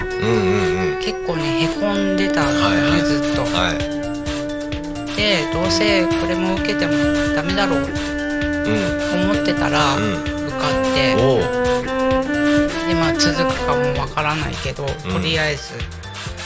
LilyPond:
\new Staff \with { instrumentName = "cello" } { \time 4/4 \tempo 4 = 137 fis'2. e'4 | d'1~ | d'1 | e'2. d'4~ |
d'4 cis'4 d'2~ | d'1 | c'2 b4 c'4 | d'4 e'4 d'8 c'8 b4 | }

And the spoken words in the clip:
うんうんうん。結構ねへこんでたね、はいはい。ずっと。はいでどうせこれも受けてもダメだろうと思ってたら、うん。受かってう。んでまあ続くかもわからないけど、とりあえず